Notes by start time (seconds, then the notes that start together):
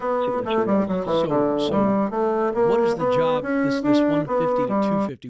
0.00 B3
0.45 A3
0.65 G3
0.88 F#3
1.05 E3
1.28 D3
1.70 G3
2.10 A3
2.54 A#3
2.98 B3
3.42 C#4
3.82 D4
4.27 B3
4.68 G3